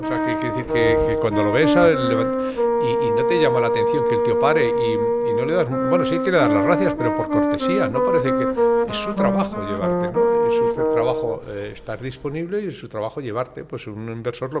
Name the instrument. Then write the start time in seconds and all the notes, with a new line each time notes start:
bassoon
0.00 D#4
0.67 D#3
1.29 D#4
1.60 D4
1.90 C4
2.55 A#3
5.69 C4
6.35 D4
6.96 D#4
7.28 D4
7.58 C4
7.92 B3
8.23 C4
8.55 A#3
8.87 G#3
9.15 G3
9.51 G#3
9.80 F3
10.13 A#3
10.75 D#3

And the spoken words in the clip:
O sea, que quiere decir que, que, cuando lo ves levant... y, y, no te llama la atención que el tío pare y, y, no le das, bueno, sí que le das las gracias, pero por cortesía, no parece que es su trabajo llevarte, ¿no? Es su trabajo eh, estar disponible y es su trabajo llevarte, pues un inversor lo